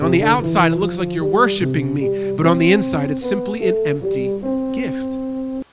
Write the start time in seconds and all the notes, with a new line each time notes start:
0.00 C3
0.19 D3
0.41 E3
0.81 F3
1.20 G3
1.60 C3
2.00 G3
2.42 C4
3.21 B3
3.59 A3
4.01 G3
4.42 C4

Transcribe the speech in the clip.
On the outside, it looks like you're worshiping me, but on the inside, it's simply an empty gift.